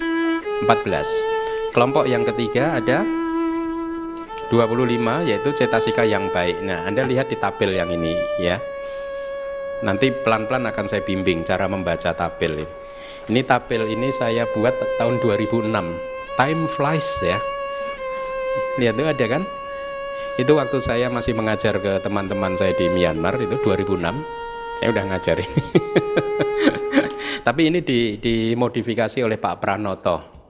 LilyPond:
\new Staff \with { instrumentName = "violin" } { \time 4/4 \tempo 4 = 70 e'8 gis'8 a'4 gis'4 e'4~ | e'4 a'2.~ | a'4 d''4 cis''2~ | cis''1 |
c''2. cis''4~ | cis''4 c''4 cis''2~ | cis''2 c''4 gis'4 | ais'2 gis'2 | }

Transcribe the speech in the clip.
14. Kelompok yang ketiga ada 25 yaitu cetasika yang baik. Nah, Anda lihat di tabel yang ini ya. Nanti pelan-pelan akan saya bimbing cara membaca tabel ini. Ini tabel ini saya buat tahun 2006. Time flies ya. Lihat tuh ada kan? Itu waktu saya masih mengajar ke teman-teman saya di Myanmar itu 2006. Saya udah ngajar ini. Tapi ini di, dimodifikasi oleh Pak Pranoto.